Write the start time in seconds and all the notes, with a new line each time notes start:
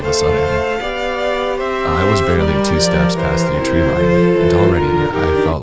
0.00 A3 A4 C5 F5
0.81 B3 G4 D5
1.57 C4 C5 E5
2.36 G3 A#4 D5
2.78 F3
3.14 E3 C5
3.58 C3 E4
3.95 F3 F4 A4
4.36 E3
4.73 D3 A#4
5.12 D#3 D#4 G4
5.34 D4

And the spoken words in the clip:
of a sudden. I was barely two steps past the tree line, and already I felt